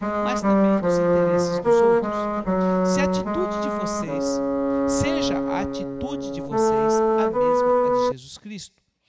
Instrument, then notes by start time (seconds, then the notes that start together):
bassoon
0.01 G#3
0.42 G3
0.81 F3
1.63 A#3
2.01 G#3
2.45 F#3
3.24 G#3
4.05 C#3
6.50 A3
7.32 B3